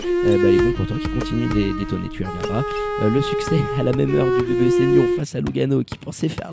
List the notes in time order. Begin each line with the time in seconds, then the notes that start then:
0.03 F4
0.74 D#4
2.24 G#4
4.07 F#4
4.45 F4